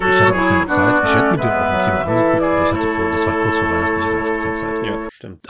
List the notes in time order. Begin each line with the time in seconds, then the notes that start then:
0.00 F#3 F#4 A4 C#5
0.32 E4 G#4
0.66 B3 D4 F#4 D5
1.02 A3 C#4
1.37 G#3 B3 B4 E5
1.71 F#3
2.03 E3 E4 A4
2.39 G#4 D5
2.73 A3 A4 C#5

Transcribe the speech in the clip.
Ich hatte auch keine Zeit. Ich hätte mir den auch im Kino angeguckt, aber ich hatte vor, das war kurz vor Weihnachten, ich hatte einfach keine Zeit. Ja, stimmt.